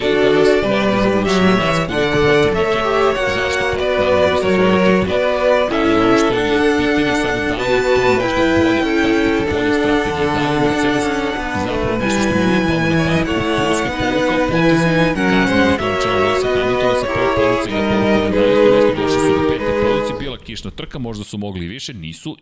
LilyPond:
<<
  \new Staff \with { instrumentName = "violin" } { \time 4/4 \tempo 4 = 95 d''2 e''4 fis''4 | e''4 fis''4 d''4 cis''4 | d''4 e''4 fis''2 | a''4 g''2 fis''4~ |
fis''2. gis''4~ | gis''4 fis''2 gis''4 | fis''4 e''4 dis''4 cis''4 | dis''4 b'4 ais'4 b'4 | }
  \new Staff \with { instrumentName = "violin" } { \time 4/4 a'4 b'4 cis''4 d''4 | cis''2 b'4 ais'4 | b'4 a'2. | b'2 a'2~ |
a'2 b'2~ | b'8 cis''16 dis''16 cis''4 b'2 | ais'8 c''8 cis''4 b'4 ais'8 gis'8 | ais'4 gis'4 g'4 gis'4 | }
  \new Staff \with { instrumentName = "viola" } { \time 4/4 fis'4 g'2 a'4~ | a'8 g'8 fis'2.~ | fis'4 e'4 d'2 | fis'4 e'2 d'4~ |
d'2. e'4~ | e'2 dis'4 e'8 dis'8 | cis'4 fis'2 g'8 gis'8 | dis'1 | }
  \new Staff \with { instrumentName = "cello" } { \time 4/4 d'4 g4 fis8 e8 d4 | a4 ais4 b4 fis4 | b4 cis'4 d'2 | b4 e'4 cis'4 d'4 |
d4 d'8 cis'8 b8 a8 g8 fis8 | e4 a4 b4 e4 | fis8 gis8 ais4 b4 e'4 | g4 gis4 dis4 gis4 | }
>>